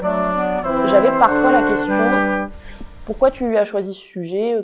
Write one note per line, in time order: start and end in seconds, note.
0.00 0.62 F#3
0.00 0.33 A3
0.00 0.62 D4
0.00 0.63 D5
0.34 0.64 B3
0.62 1.24 E3
0.62 1.26 C4
0.62 1.23 E4
0.62 1.85 C5
1.24 1.86 D3
1.24 2.50 D4
1.24 1.86 F#4
1.85 2.48 G3
1.85 2.50 G4
1.85 2.47 B4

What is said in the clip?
j'avais parfois la question pourquoi tu as choisi ce sujet?